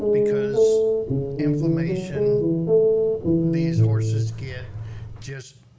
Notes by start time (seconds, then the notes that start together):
0.00 G#3
0.53 A3
1.09 C#3
1.36 D3
1.60 E3
1.87 F#3
2.14 G#3
2.40 E3
2.66 A3
3.24 E3
3.75 A2